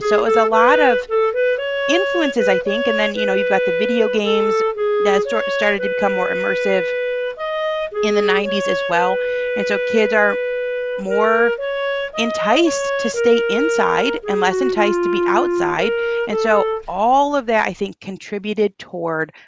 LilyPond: \new Staff \with { instrumentName = "clarinet" } { \time 4/4 \tempo 4 = 114 gis'8 a'8 b'4 a'8 b'8 cis''4~ | cis''8 b'8 cis''4 b'2 | a'4 gis'4 cis''4 b'4~ | b'2 dis''4 gis'4 |
cis''4 b'2.~ | b'4 ais'4 cis''4 dis''4 | cis''4 ais'2 gis'8 fis'8 | f'2 ais'4 a'4 | }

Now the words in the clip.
So it was a lot of influences, I think. And then, you know, you've got the video games that started to become more immersive in the 90s as well. And so kids are more enticed to stay inside and less enticed to be outside. And so all of that, I think, contributed toward